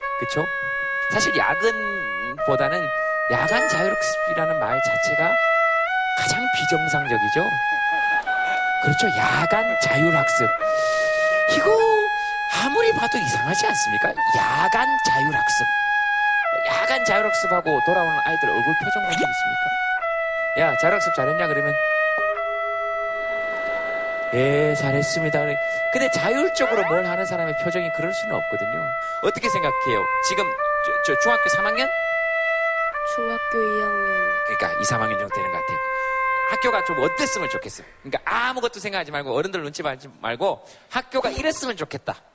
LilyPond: \new Staff \with { instrumentName = "trumpet" } { \time 4/4 \tempo 4 = 51 cis''2 dis''2 | e''4 fis''4 gis''4 fis''4 | e''4 dis''4 gis''2 | a''4 gis''4 e''4 gis''4 |
fis''4 e''4 dis''4 e''4~ | e''1~ | e''4 c''4 d''4 e''4 | d''2 c''2 | }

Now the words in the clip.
그쵸? 사실 야근보다는 야간 자율학습이라는 말 자체가 가장 비정상적이죠? 그렇죠. 야간 자율학습. 이거 아무리 봐도 이상하지 않습니까? 야간 자율학습. 야간 자율학습하고 돌아오는 아이들 얼굴 표정 본 적 있습니까? 야, 자율학습 잘했냐? 그러면 예, 잘했습니다. 근데 자율적으로 뭘 하는 사람의 표정이 그럴 수는 없거든요. 어떻게 생각해요? 지금 저, 저 중학교 3학년? 중학교 2학년. 그러니까 2, 3학년 정도 되는 것 같아요. 학교가 좀 어땠으면 좋겠어요. 그러니까 아무것도 생각하지 말고 어른들 눈치 보지 말고 학교가 이랬으면 좋겠다.